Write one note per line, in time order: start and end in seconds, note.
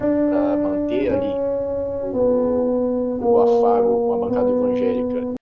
0.00 1.06 D4
1.08 2.13 C#4
2.13 3.20 B3
3.21 4.29 A#3
4.29 5.36 B3